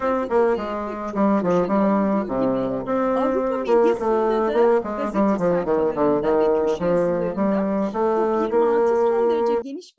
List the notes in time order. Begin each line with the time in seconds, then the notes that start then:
0.00 C4
0.29 A#3
0.56 G#3
1.14 G3
1.42 F3
1.67 G3
2.28 C3
2.85 C4
3.66 A#3
3.99 A3
4.52 A#3
4.83 G#3
5.13 G3
5.38 F3
5.64 D#3
5.94 D3
6.21 D#3
6.79 F3
7.35 G3
7.92 A3
8.50 A#3